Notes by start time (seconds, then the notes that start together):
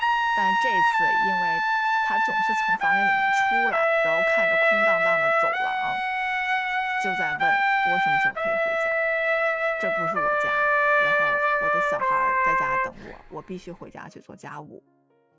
0.00 A#5
0.93 A5
2.80 G5
3.72 E5
5.53 F#5
7.39 G5
8.35 E5
10.15 D5
12.00 C5